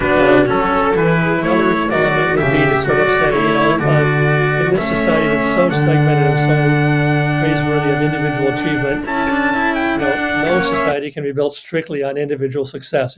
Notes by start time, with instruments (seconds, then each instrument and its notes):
0.00 double bass B3, cello D4, viola F#4, trumpet B4
0.45 double bass F#3, cello C#4, trumpet A4
0.71 viola A4
0.94 double bass E3, cello E4, trumpet B4
1.21 viola G#4
1.40 double bass A3, viola A4, trumpet C#5
1.89 double bass F#3, cello F#4, trumpet D5
2.36 double bass C#3, cello G4, trumpet E5
2.84 double bass F#3, cello F#4, trumpet D5
3.30 double bass A3, cello E4, trumpet C#5
3.79 double bass D3, cello F#4, trumpet D5
4.76 double bass A3, cello C#4, trumpet E5
5.69 double bass D3, cello D4, trumpet F#5
8.59 double bass D4
9.05 double bass C#4, cello E4, trumpet A5
9.30 cello D4
9.53 cello E4
9.74 trumpet G5
9.99 cello D4, double bass D4, trumpet F#5
10.48 double bass A#3, cello C#4, viola C#5
10.71 trumpet E5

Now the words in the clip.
Um, another element would be to sort of say, you know, um, in this society that's so segmented and so praiseworthy of individual achievement, you know, no society can be built strictly on individual success.